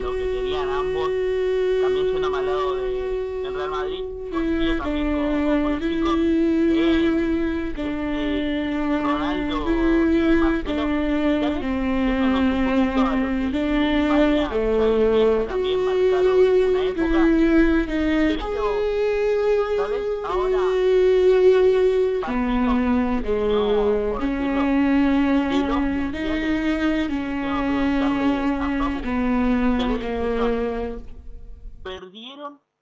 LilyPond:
\new Staff \with { instrumentName = "viola" } { \time 4/4 \tempo 4 = 62 fis'1~ | fis'8 e'8 d'4 e'2 | d'2 e'4 d'4 | c'2 d'4 a4 |
fis'4. e'4 dis'8 gis'4~ | gis'4 fis'2 b4 | gis4 cis'2 dis'4 | cis'2 b4 ais4 | }